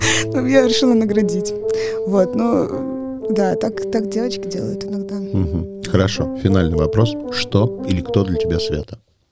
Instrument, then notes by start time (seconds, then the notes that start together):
tuba
0.00 A2
0.51 A3
1.08 G#3
1.61 A3
2.14 B3
2.70 C4
3.20 A3
3.72 G3
6.15 C4
6.47 A#3
6.71 A3
6.98 D4
7.23 B3
7.51 G3
7.78 C4
8.05 A#3
8.32 A3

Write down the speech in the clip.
Но я решила наградить. Вот, ну, да, так, так девочки делают иногда. Мгм. Хорошо. Финальный вопрос. Что или кто для тебя свято?